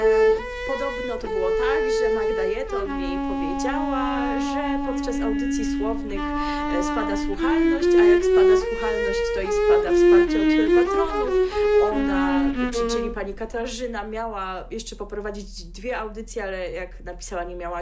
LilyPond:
\new Staff \with { instrumentName = "viola" } { \time 4/4 \tempo 4 = 146 a'4 b'2 a'4~ | a'2~ a'8 g'8 cis'4~ | cis'1~ | cis'2. d'4~ |
d'2 e'4 f'4 | fis'4 ais'2 gis'4 | f'4 dis'4 f'8 g'8 gis'8 fis'8 | gis'4 cis'4. b8 ais4 | }